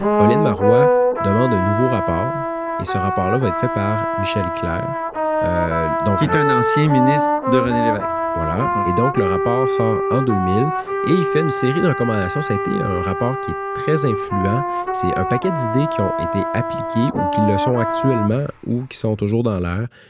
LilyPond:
\new Staff \with { instrumentName = "trombone" } { \time 4/4 \tempo 4 = 105 gis4 b4 e'2~ | e'4 fis'4 e'2~ | e'4 dis'4 e'4 a'4 | d'4 c'8 d'8 e'4 f'4 |
g'2 fis'4 g'4~ | g'1~ | g'4 f'4 fis'4 e'4~ | e'2 d'4 e'4 | }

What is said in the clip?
Pauline Marois demande un nouveau rapport, et ce rapport-là va être fait par Michel Claire. Euh, donc, Qui est un ancien ministre de René Lévesque. voilà. Ouais. Et donc, le rapport sort en 2000 et il fait une série de recommandations. Ça a été un rapport qui est très influent. C'est un paquet d'idées qui ont été appliquées ou qui le sont actuellement ou qui sont toujours dans l'air.